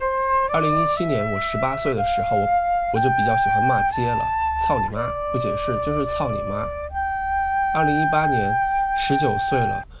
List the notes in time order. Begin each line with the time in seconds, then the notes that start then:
0.00 C5
0.48 D5
0.96 E5
1.96 F5
2.94 G5
3.91 A5
4.94 D5
6.89 G5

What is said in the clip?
二零一七年我十八岁的时候，我我就比较喜欢骂街了，操你妈！不解释就是操你妈。二零一八年十九岁了，